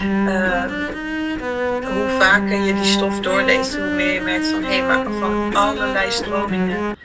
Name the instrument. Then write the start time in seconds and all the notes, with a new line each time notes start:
cello
0.00 G3
0.48 C4
0.69 D4
0.93 D#4
1.39 B3
1.82 C4
2.31 G3
3.23 C4
3.70 D4
4.17 D#4
4.63 C4
5.06 G#3
5.54 C#4
5.77 C4
5.97 A#3
6.25 G#3
6.49 F#3
6.71 G#3